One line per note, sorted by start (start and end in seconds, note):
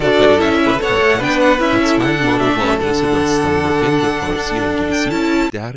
0.00 0.39 D4
0.00 0.37 F#4
0.00 0.59 A4
0.00 0.40 D5
0.37 0.79 C#4
0.37 0.77 E4
0.37 0.80 E5
0.64 0.81 B4
0.77 0.99 B3
0.77 1.17 A4
0.77 1.18 C#5
0.77 1.22 F#5
0.99 1.19 A3
1.18 1.59 B3
1.18 1.58 D4
1.18 1.78 B4
1.18 1.40 G5
1.40 1.60 F#5
1.58 1.99 C#4
1.58 2.18 E4
1.58 1.99 E5
1.81 5.50 A4
1.99 2.39 D4
1.99 2.39 F#5
2.22 2.59 D4
2.39 2.79 A3
2.39 2.79 E5
2.59 2.79 C#4
2.79 4.31 D3
2.79 5.09 D4
2.79 4.90 F#5
4.35 5.12 D4
4.90 5.10 G5
5.10 5.50 C#4
5.10 5.50 E4
5.10 5.50 A5